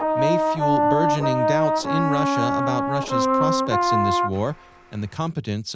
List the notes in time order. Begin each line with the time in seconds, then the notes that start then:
0.00 D#4
0.58 D4
1.21 D#4
1.83 C#4
3.08 C4
3.70 F4